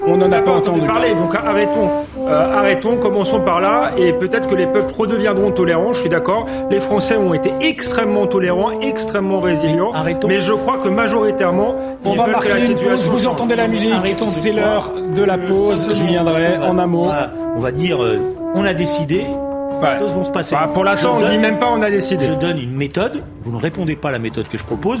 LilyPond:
\new Staff \with { instrumentName = "horn" } { \time 4/4 \tempo 4 = 85 g'4 e'4 d'4 c'4 | b8 c'8 d'8 b8 c'4 b4~ | b4 c'2 b4 | a4 d'4 c'2~ |
c'4 b2 e'4~ | e'4 fis'4 e'2 | d'8 e'8 fis'4 e'8 d'8 cis'4~ | cis'4 d'2 c'4 | }